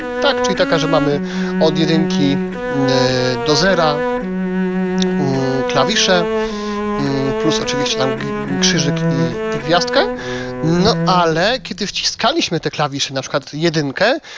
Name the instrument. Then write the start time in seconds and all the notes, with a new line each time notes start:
cello
0.00 B3
0.57 C#4
1.11 F#3
2.53 B3
3.10 A#3
3.65 B3
4.21 F#3
5.36 B3
5.93 A3
6.49 G#3
7.07 A3
7.62 B3
7.89 A3
8.19 G#3
8.49 F#3
8.75 E3
9.32 A3
9.61 B3
10.17 B2
10.74 E3